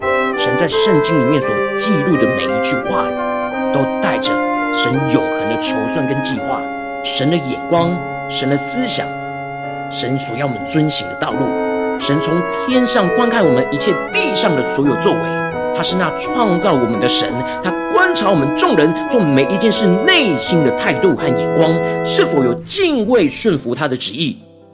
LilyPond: <<
  \new Staff \with { instrumentName = "trumpet" } { \time 4/4 \tempo 4 = 85 e''8 d''8 c''4 d''4 dis''8 f''8 | g''2 f''4 g''4 | gis''4 f''2.~ | f''1 |
fis''4 cis''4 dis''4 e''4 | fis''4 gis''4 fis''2~ | fis''4 gis''2. | fis''2 e''2 | }
  \new Staff \with { instrumentName = "horn" } { \time 4/4 g'4 a'8 c''4 b'8 c''4 | d''4 c''4. ais'4. | gis'1~ | gis'1 |
a'4 gis'8 ais'8 b'2 | a'4 b'2.~ | b'2. cis''4~ | cis''4 b'8 a'8 gis'2 | }
  \new Staff \with { instrumentName = "trombone" } { \time 4/4 c'8 d'8 e'4 g'2~ | g'8 f'8 dis'4 f'4 dis'4~ | dis'4 cis'2.~ | cis'1 |
dis'4 e'4 fis'4 b8 cis'8 | dis'4 e'4 dis'8 e'8 fis'8 e'8 | fis'8 dis'8 e'2.~ | e'4 dis'4 b2 | }
  \new Staff \with { instrumentName = "tuba" } { \time 4/4 c'8 b8 a4 g4 c'4 | b4 c'4 d'4 dis'4 | c'4 cis'2 cis4~ | cis2. cis'4 |
c'4 cis'4 b8 a8 gis4 | fis4 e4 b8 cis'8 dis'8 cis'8 | dis'8 b8 e'4 dis'4 cis'8 b8 | a4 b4 e2 | }
>>